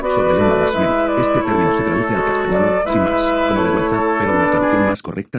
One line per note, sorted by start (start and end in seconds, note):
0.00 0.35 B3
0.00 0.71 F#4
0.00 1.44 B4
0.00 0.72 D5
0.38 0.72 A3
0.72 1.43 G#3
0.72 2.10 E4
0.72 1.07 E5
1.07 1.41 D5
1.41 2.12 A3
1.41 2.85 A4
1.41 2.47 C#5
2.10 2.46 G#3
2.10 2.80 F#4
2.46 2.81 F#3
2.46 2.85 D5
2.85 3.55 G#3
2.85 4.26 E4
2.85 3.90 B4
2.85 3.55 E5
3.55 4.24 A3
3.55 4.25 C#5
3.91 4.61 A4
4.24 4.94 B3
4.24 4.94 D4
4.24 4.94 D5
4.61 4.94 G#4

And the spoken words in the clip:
Sobre el embarrassment. Este término se traduce al castellano, sin más, como vergüenza, pero una traducción más correcta